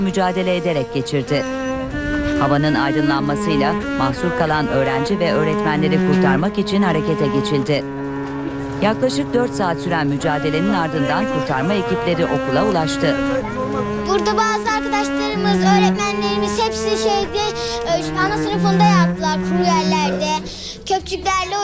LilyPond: \new Staff \with { instrumentName = "cello" } { \time 4/4 \tempo 4 = 94 ais2 c'4 d'4 | dis'4 gis4 cis'8 b8 ais4 | gis4 fis4 gis2 | cis1 |
cis'4 c'4 ais4 c'4 | cis'4 gis2 cis'4 | fis4 gis4 a4 ais4 | dis4 f4 fis2 | }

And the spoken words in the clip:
mücadele ederek geçirdi. Havanın aydınlanmasıyla mahsur kalan öğrenci ve öğretmenleri kurtarmak için harekete geçildi. Yaklaşık 4 saat süren mücadelenin ardından kurtarma ekipleri okula ulaştı. Burada bazı arkadaşlarımız, öğretmenlerimiz hepsi şeyde e, ana sınıfında yaptılar kuru yerlerde. Köpçüklerle